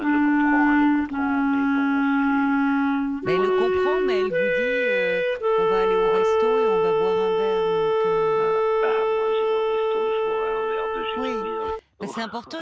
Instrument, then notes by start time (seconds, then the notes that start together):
clarinet
0.00 D4
1.09 C#4
3.22 F#4
4.30 B4
5.40 A4